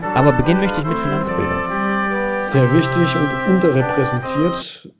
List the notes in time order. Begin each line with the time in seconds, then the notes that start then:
0.00 F#3 D4 A4
0.42 G3 G4 B4
0.64 G#3 F4
0.82 A3 C4 E4 C5
1.04 G3
1.26 F3 A4 D5
1.69 G3 G4
2.09 B3
2.51 C3 C4 E5
3.37 C4
3.78 B3 D4 D5
4.21 C4 D#5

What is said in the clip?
Aber beginnen möchte ich mit Finanzbildung. Sehr wichtig und unterrepräsentiert.